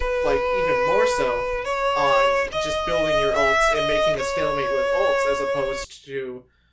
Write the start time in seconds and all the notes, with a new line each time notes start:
0.00 B4
1.64 C#5
2.52 D#5
3.35 E5
3.74 D#5
4.17 C#5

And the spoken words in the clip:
like even more so, on just building your ults and making a stalemate with ults as opposed to,